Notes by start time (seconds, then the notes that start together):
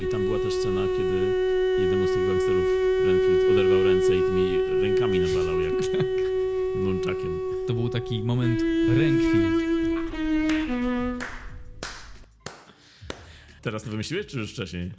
0.00 F#4
8.41 E4
10.12 D#4
10.67 B3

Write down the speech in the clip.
I tam była też scena, kiedy jednemu z tych gangsterów Renfield oderwał ręce i tymi rękami nawalał jak nunchakiem. To był taki moment Renkfield. Teraz to wymyśliłeś, czy już wcześniej?